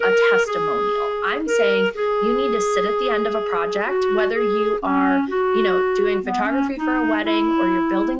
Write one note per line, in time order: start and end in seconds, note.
0.00 0.45 A#4
0.45 1.41 G#4
1.45 1.93 A#4
1.94 3.86 G#4
3.86 4.32 F#4
4.32 4.80 G#4
4.82 5.28 C#4
5.28 6.23 F#4
6.23 6.45 B3
6.45 6.69 C#4
6.76 7.22 D#4
7.22 8.18 E4